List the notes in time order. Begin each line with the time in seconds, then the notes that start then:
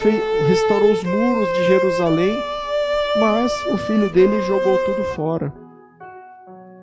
0.00 A4
1.04 C5
2.05 D5
4.17 C5